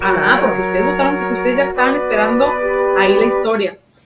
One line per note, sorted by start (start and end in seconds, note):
0.00 1.74 F#3
0.00 2.59 F#4
0.00 1.74 A#4
0.00 1.74 C#5
1.74 3.47 B3
1.74 3.47 B4
1.74 3.47 D5
2.61 3.47 G4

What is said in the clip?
Ajá, claro. porque ustedes votaron que si ustedes ya estaban esperando ahí la historia.